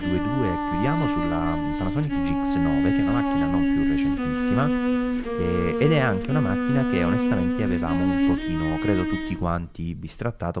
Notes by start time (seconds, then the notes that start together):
0.00 D4
2.09 C#4
4.17 B3
5.24 A#3
6.29 B3
7.87 C#4
8.37 D#4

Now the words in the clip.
due, due, e chiudiamo sulla Panasonic GX9, che è una macchina non più recentissima, eh, ed è anche una macchina che onestamente avevamo un pochino, credo tutti quanti, bistrattato,